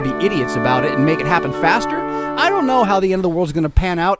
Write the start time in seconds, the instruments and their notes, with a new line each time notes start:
0.00 bassoon D3, saxophone A3, violin F#4, trumpet D5
1.52 saxophone D4, trumpet A4